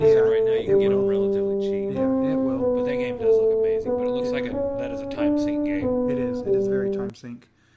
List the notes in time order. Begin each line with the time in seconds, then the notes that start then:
0.00 A3
0.66 G3
1.94 C4
2.59 B3
3.19 A3
3.85 B3
4.52 C#4
5.16 D4
5.81 B3
6.45 G3